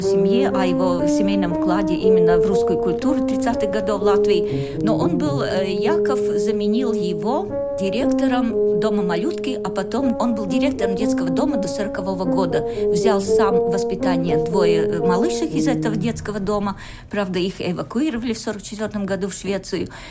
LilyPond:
\new Staff \with { instrumentName = "tuba" } { \time 4/4 \tempo 4 = 120 g4 c'4 d'4 dis'4 | a4 ais4 c'4 cis'4 | gis4 cis8 dis8 f8 cis8 gis4~ | gis2. cis'4 |
c'4 gis2. | cis'4 c'8 ais8 c'4 cis'4~ | cis'8 c'8 ais8 gis8 g8 a8 ais4 | c'8 ais8 gis4 ais4 dis4 | }